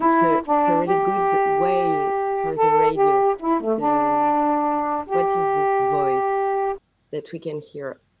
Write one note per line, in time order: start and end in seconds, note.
0.00 0.42 E4
0.45 0.85 D4
0.85 2.54 G4
2.55 2.93 A4
2.93 3.35 G4
3.39 3.60 E4
3.60 3.79 A3
3.79 5.05 D4
5.06 6.75 G4